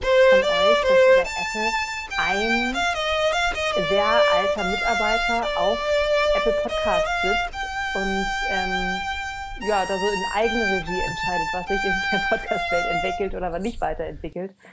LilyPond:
\new Staff \with { instrumentName = "violin" } { \time 4/4 \tempo 4 = 144 c''4 d''4 c''4 a''4~ | a''4 g''4. f''8 dis''4 | f''8 dis''8 d''2 f''4~ | f''4 d''2. |
dis''4 f''4 g''2~ | g''2. ais''4~ | ais''4 g''4 a''2 | g''2 f''2 | }